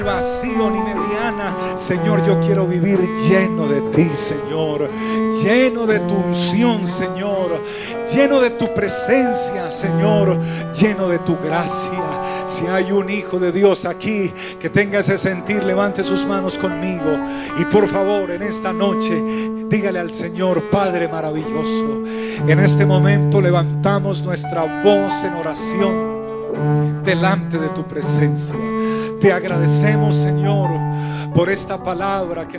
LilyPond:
\new Staff \with { instrumentName = "double bass" } { \time 4/4 \tempo 4 = 61 b8 a8 gis8 fis8 e4 a4 | gis4 a4 f4 fis8 gis8 | ais4 b4 e4 fis4~ | fis2.~ fis8. b16~ |
b16 cis'8 d'8 cis'8 d'4 a4~ a16~ | a8. gis4 a4 d4~ d16~ | d4 d'4 a4 d8 e8 | fis8 d8 a4 d2 | }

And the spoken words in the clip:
vacío, ni mediana. Señor, yo quiero vivir lleno de ti, Señor. Lleno de tu unción, Señor. Lleno de tu presencia, Señor. Lleno de tu gracia. Si hay un hijo de Dios aquí que tenga ese sentir, levante sus manos conmigo. Y por favor, en esta noche, dígale al Señor, Padre maravilloso, en este momento levantamos nuestra voz en oración delante de tu presencia. Te agradecemos, Señor, por esta palabra que